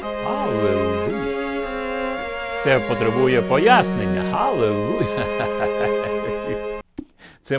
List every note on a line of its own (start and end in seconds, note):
0.00 1.09 G#3
0.00 2.19 G#4
0.00 1.09 C5
0.00 1.09 D#5
1.09 1.63 C#4
1.09 4.38 C#5
1.09 3.27 F5
1.63 2.17 C4
2.20 2.75 A#3
2.20 4.36 A#4
2.75 3.30 G#3
3.28 4.37 F#3
3.28 6.81 D#5
4.36 6.81 G#3
4.36 6.81 G#4
4.36 6.81 C5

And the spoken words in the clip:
Аллилуйя! Це потребує пояснення. Аллилуйя! Це